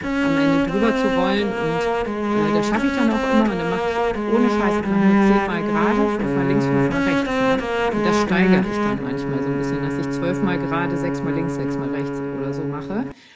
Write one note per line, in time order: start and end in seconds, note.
0.03 0.68 C#4
0.68 1.37 C4
1.38 2.05 A#3
2.05 2.74 G#3
2.76 3.11 C#4
3.11 3.45 C4
3.45 4.14 A#3
4.14 4.83 G#3
4.84 5.50 G3
5.50 6.19 G#3
6.22 6.91 C#3
6.91 7.25 C#4
7.25 7.59 C4
7.59 7.92 A#3
7.92 8.26 G#3
8.29 8.63 F#3
8.63 8.97 G#3
8.98 13.12 C#3